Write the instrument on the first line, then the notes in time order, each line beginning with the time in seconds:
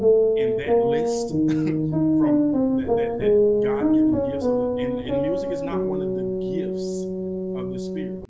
tuba
0.00 A3
0.67 A#3
1.29 D#3
1.91 D#4
2.22 D4
2.53 C4
2.87 A#3
3.20 G#3
3.80 D#4
4.12 C#4
4.41 B3
5.08 C#4
5.70 F#3